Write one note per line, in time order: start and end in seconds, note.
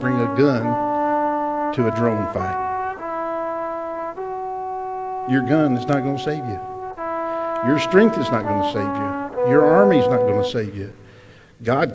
0.00 0.59 C#4
0.60 1.77 D4
1.77 2.36 E4
2.37 2.97 F#4
2.98 4.16 E4
4.16 6.96 F#4
6.96 8.43 E4
8.43 8.73 D4
8.73 9.32 C#4
9.33 10.51 B3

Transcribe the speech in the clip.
bring a gun to a drone fight. Your gun is not going to save you. Your strength is not going to save you. Your army is not going to save you. God